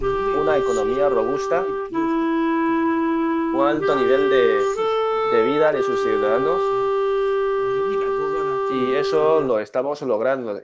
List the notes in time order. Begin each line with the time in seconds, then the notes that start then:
0.01 G4
1.91 E4
3.79 G4
4.75 A4
5.71 G4